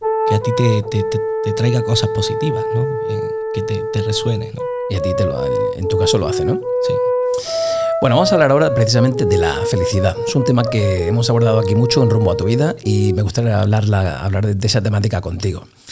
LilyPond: \new Staff \with { instrumentName = "horn" } { \time 4/4 \tempo 4 = 145 a'4 b'4 a'2~ | a'1~ | a'2. b'4 | cis''4 b'4 a'4 fis'4 |
b'2 e''4. dis''8~ | dis''8 cis''4 c''8 gis'4 ais'8 b'8 | cis''8 ais'8 b'8 cis''16 dis''16 cis''8 gis'8 ais'4~ | ais'2. fis'4 | }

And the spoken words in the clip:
que a ti te, te, te, traiga cosas positivas, ¿no? que te, te resuene. ¿no? Y a ti te lo, en tu caso lo hace, ¿no? Sí. Bueno, vamos a hablar ahora precisamente de la felicidad. Es un tema que hemos abordado aquí mucho en rumbo a tu vida y me gustaría hablar, hablar de, esa temática contigo.